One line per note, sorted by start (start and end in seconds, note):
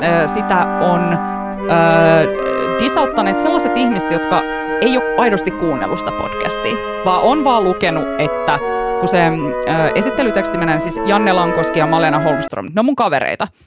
0.00 2.37 G3
0.00 1.59 B3
0.00 1.57 D4
0.00 1.56 G4
1.57 3.15 G4
1.57 2.32 B4
1.57 2.37 D5
2.32 3.11 C4
2.32 3.10 C5
2.32 3.13 D#5
3.11 3.89 D4
3.11 3.93 F4
3.11 5.46 A#4
3.11 3.89 F5
3.89 4.67 D#4
3.89 6.26 D#4
3.89 5.45 G5
4.67 5.45 D#3
5.46 7.81 G#3
5.46 7.80 C5
5.46 7.80 D#5
6.29 8.60 G#4
7.80 8.20 C#4
7.80 9.35 C#5
7.80 8.59 E5
8.21 8.58 B3
8.58 9.36 A#3
8.58 10.16 F#4
8.58 9.37 F#5
9.35 9.75 B3
9.35 10.91 B4
9.35 10.13 D#5
9.75 10.12 A3
10.12 10.90 G#3
10.12 12.48 E4
10.12 10.91 E5
10.93 11.32 A3
10.93 12.09 A4
10.93 11.33 C#5
11.33 11.71 B3
11.33 11.71 D#5
11.71 12.48 C#4
11.71 12.48 E5
12.09 12.48 G#4